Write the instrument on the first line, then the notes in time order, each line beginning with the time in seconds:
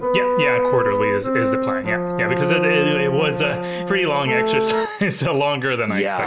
bassoon
0.00 B3
1.22 C4
1.83 F3
4.24 A3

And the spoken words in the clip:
Yeah, yeah, quarterly is, is the plan. Yeah, yeah, because it, it, it was a pretty long exercise, longer than I yeah.